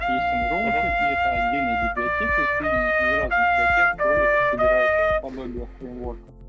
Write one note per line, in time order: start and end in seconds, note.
0.00 1.95 F5
1.95 2.61 D5
2.62 3.28 D#5
3.30 3.96 F5
3.98 4.57 D5
4.57 5.23 D#5